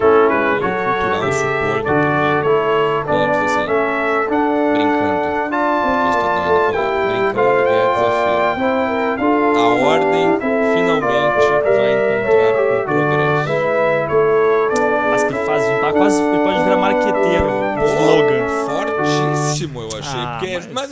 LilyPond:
<<
  \new Staff \with { instrumentName = "trumpet" } { \time 4/4 \tempo 4 = 98 a'8 b'8 cis''4 e''4 d''4 | cis''4 d''4 e''4 fis''4~ | fis''4 a''2 g''4 | f''8 g''2~ g''8 f''4~ |
f''4 e''4 d''4 e''4~ | e''4 d''4 e''4 cis''4 | d''4 e''4 fis''2 | e''8 fis''16 g''16 e''4. d''4. | }
  \new Staff \with { instrumentName = "horn" } { \time 4/4 e'4 a'2.~ | a'4. gis'8 a'2~ | a'4 d''2 g'4 | c''4 d''4 c''8 ais'8 a'4 |
g'4 a'4 d''2 | cis''4 a'4 b'4 a'4~ | a'8 gis'8 a'2 b'4~ | b'4 a'2. | }
  \new Staff \with { instrumentName = "trombone" } { \time 4/4 cis'4 fis'4 g'4 fis'4 | e'4 d'4 cis'4 d'4~ | d'4 f'2 e'4 | f'2 e'4 f'4 |
d'4 e'4 f'4 ais'4 | a'8 g'8 fis'4 e'2 | d'4 e'4 d'2~ | d'2 cis'4 fis'4 | }
  \new Staff \with { instrumentName = "tuba" } { \time 4/4 a8 gis8 fis4 cis4 d4 | a4 b4 a4 d'4~ | d'4. c'8 ais8 a8 ais8 g8 | a4 ais4 c'4 d'4 |
b8. e'16 c'4 ais8 a8 g4 | a4 d4 gis4 a4 | b4 cis'4 d'4 b4 | g4 a2 d4 | }
>>